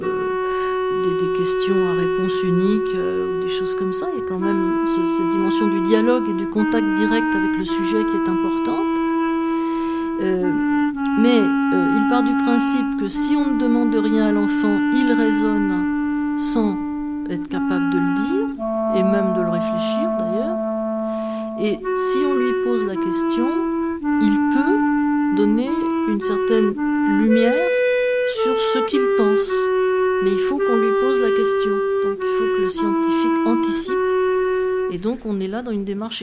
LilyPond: \new Staff \with { instrumentName = "clarinet" } { \time 4/4 \tempo 4 = 55 fis'1 | e'2 dis'4 e'4~ | e'4. d'8 cis'2 | d'1 |
cis'4 a2. | fis'4 e'4 d'4. e'8 | fis'8 d'8 b'4 a'8 g'8 fis'4 | g'4. fis'8 e'4 fis'4 | }